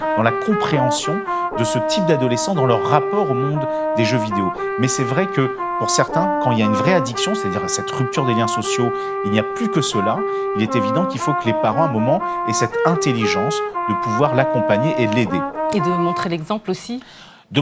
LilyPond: \new Staff \with { instrumentName = "trombone" } { \time 4/4 \tempo 4 = 118 dis'8 g'8 gis'8 d'8 g'8 f'8 dis'4~ | dis'4 g'2 dis'4~ | dis'8 f'8 g'2 f'4 | d'4 c'4 g'2 |
f'4 g'2~ g'8 f'8 | g'4 c'4 f'8 dis'8 cis'8 dis'8 | f'4 ais'8 g'8 gis'4 f'4 | dis'2 cis'8 dis'8 f'4 | }